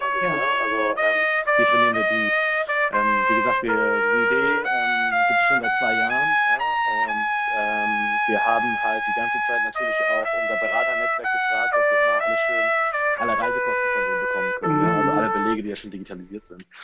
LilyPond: \new Staff \with { instrumentName = "trumpet" } { \time 4/4 \tempo 4 = 123 cis''2 dis''4 d''4 | dis''4. d''8 c''4. ais'8~ | ais'4. fis''4 f''4 fis''8~ | fis''8 gis''4 ais''4 gis''4.~ |
gis''1 | dis''4 e''2 fis''4 | d''4 e''4. d''8 cis''8 b'8~ | b'2 a'2 | }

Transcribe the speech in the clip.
hattest. Ja. Ja? Also, ähm, wie trainieren wir die? Ähm, wie gesagt, wir, diese Idee ähm, gibt es schon seit zwei Jahren. Ja? Und ähm, wir haben halt die ganze Zeit natürlich auch unser Beraternetzwerk gefragt, ob wir immer alle schön alle Reisekosten von denen bekommen können. Mhm. Ja? Also alle Belege, die ja schon digitalisiert sind.